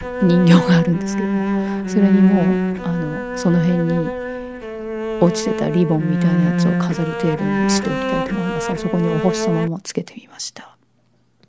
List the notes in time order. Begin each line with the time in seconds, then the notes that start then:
0.01 B3
0.92 G3
1.83 F#3
2.77 B3
4.60 A3
5.98 F3
6.92 A#3
7.38 G3
7.82 C4
8.30 A#3
8.76 A3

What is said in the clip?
人形があるんですけどもそれにもうあのその辺に落ちてたリボンみたいなやつを飾る程度にしておきたいと思います。そこにお星様もつけてみました。